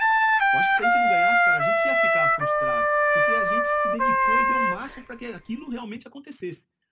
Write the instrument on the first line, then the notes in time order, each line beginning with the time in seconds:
trumpet
0.00 A5
0.40 G5
0.81 F5
1.59 E5
2.40 D5
3.98 C5